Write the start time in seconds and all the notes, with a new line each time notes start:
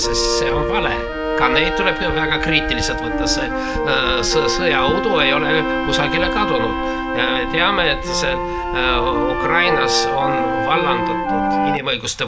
0.00 A#3 F4 A#4 D5
1.07 D#3 D#4 D#5
1.59 G5
2.38 D#4
3.08 D4
3.47 C4 C5
3.74 A#3
3.99 G#3 F4 G#5
4.28 A#3 G5
4.55 C4
5.06 E4
8.02 F3 F4 A5
8.56 F4
8.82 E4
9.09 D4 D5
9.39 C4
9.64 A#3 G5
10.18 C4 E4 C5
10.71 F3 F4 A5
10.96 E4
11.23 G3 D4 G5
11.50 B4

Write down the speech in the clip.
sest see on vale ka neid tuleb väga kriitiliselt võtta, see sõjaõudu ei ole kusagile kadunud. ja me teame, et seal Ukrainas on vallandatud inimõiguste